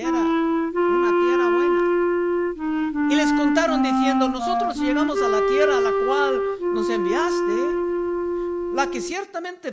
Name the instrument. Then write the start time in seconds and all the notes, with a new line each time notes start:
clarinet
0.00 E4
0.72 F4
2.55 D#4
2.91 D4
3.64 C4
4.36 A#3
4.74 D4
5.12 G4
6.58 F4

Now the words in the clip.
era una tierra buena. Y les contaron diciendo, nosotros llegamos a la tierra a la cual nos enviaste, la que ciertamente